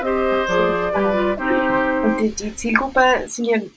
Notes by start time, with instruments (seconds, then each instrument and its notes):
0.00 bassoon C4, clarinet G4, oboe C5, flute D#5
0.47 bassoon F3, clarinet G#4, flute D5
0.92 bassoon G3, clarinet G4, oboe B4
1.13 clarinet F4
1.37 bassoon C4, clarinet D#4, oboe G4, flute C5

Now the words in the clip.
Okay, spannend. Und die, die Zielgruppe sind ja